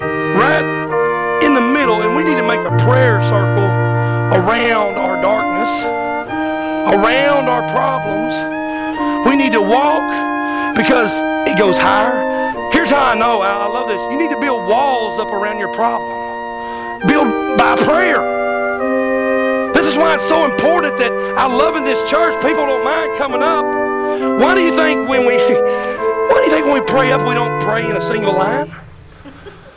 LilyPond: <<
  \new Staff \with { instrumentName = "trumpet" } { \time 4/4 \tempo 4 = 67 dis''4 d''4 c''4 ais'4~ | ais'4 f''2 g''4~ | g''4. gis''8 ais''4 gis''4 | g''4 a''4 ais''2~ |
ais''2. g''4 | f''4 dis''4 d''2 | c''2 d''4 e''4~ | e''8 d''8 c''4 b'2 | }
  \new Staff \with { instrumentName = "horn" } { \time 4/4 ais'2 a'4 f'4~ | f'4 ais'2.~ | ais'1~ | ais'4 c''4 d''2~ |
d''2. ais'8 c''8 | d''4 c''4 b'2 | a'2 g'4. a'8 | b'4 a'2 gis'4 | }
  \new Staff \with { instrumentName = "trombone" } { \time 4/4 g'4 f'4. dis'8 d'4~ | d'4. dis'8 f'8 d'8 dis'4~ | dis'2 f'8 dis'8 f'4 | dis'2 f'2~ |
f'2. g'4~ | g'1 | e'2 d'4 c'4 | b4 e'4 f'4 e'8 d'8 | }
  \new Staff \with { instrumentName = "tuba" } { \time 4/4 dis4 ais4 f4 ais,4~ | ais,4 ais8 c'8 d'8 ais8 dis'4 | dis4 dis'4 d'2 | dis'4 c'4 ais2~ |
ais2. dis'4 | b4 c'4 g2 | a2 b4 c'4 | gis4 a4 d4 e4 | }
>>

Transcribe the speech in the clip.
right in the middle, and we need to make a prayer circle around our darkness, around our problems. We need to walk because it goes higher. Here's how I know. I love this. You need to build walls up around your problem. Build by prayer. This is why it's so important that I love in this church. People don't mind coming up. Why do you think when we why do you think when we pray up we don't pray in a single line?